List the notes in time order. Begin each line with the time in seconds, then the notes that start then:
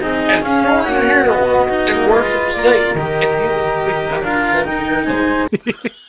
0.00 C4 D#4 G#4 D#5
0.41 C#4 F5
0.83 A#3 F#4 F#5
1.25 B3 D#5
1.69 D#4
1.92 A#3
2.11 G#3 F4 B4
2.52 A#3 A#4 D5
2.95 D#3 G4 D#5
4.21 D4 F4 F5
4.64 D#4 G5
5.04 G#3 C5 G#5